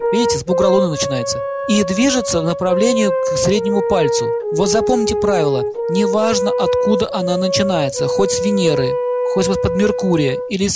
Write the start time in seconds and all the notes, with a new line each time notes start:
0.00 A#4
0.47 C5
0.89 C#5
2.66 C5
3.53 A#4
4.41 G#4
5.74 A#4
6.18 B4
7.06 C#5
7.94 B4